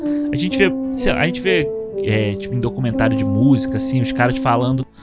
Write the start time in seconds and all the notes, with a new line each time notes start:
0.00 D4
0.50 C4
0.98 B3
1.45 A3
1.92 G3
2.91 C4